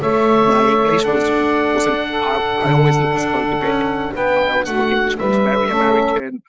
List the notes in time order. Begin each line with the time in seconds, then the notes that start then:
0.00 A3 A4 C#5 E5
1.03 D4 D5 F#5
2.09 D4 A4
2.63 D3
3.12 D4
3.60 C#4
4.14 B3 B4 G5
4.64 A3 F#4 F#5
5.18 G3 B4 E5
5.69 A3 C#4 A4